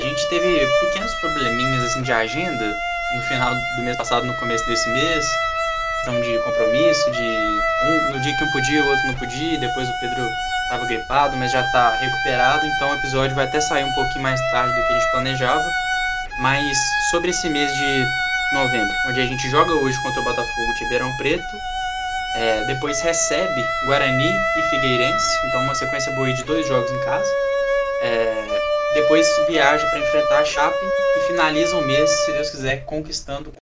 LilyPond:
\new Staff \with { instrumentName = "violin" } { \time 4/4 \tempo 4 = 59 d''4 e''4 f''2 | e''2 d''4 e''4 | g''4 fis''2 g''4~ | g''4 fis''4 e''4 fis''4 |
gis''4 fis''2 gis''4~ | gis''4 fis''4. e''4.~ | e''2 cis''2 | d''4 e''8 d''8 cis''4 d''4 | }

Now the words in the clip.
gente teve pequenos probleminhas assim, de agenda no final do mês passado, no começo desse mês questão de compromisso, de um no dia que um podia, o outro não podia, depois o Pedro estava gripado, mas já está recuperado, então o episódio vai até sair um pouquinho mais tarde do que a gente planejava. Mas sobre esse mês de novembro, onde a gente joga hoje contra o Botafogo de Ribeirão Preto, é, depois recebe Guarani e Figueirense, então uma sequência boa de dois jogos em casa. É, depois viaja para enfrentar a Chape e finaliza o mês, se Deus quiser, conquistando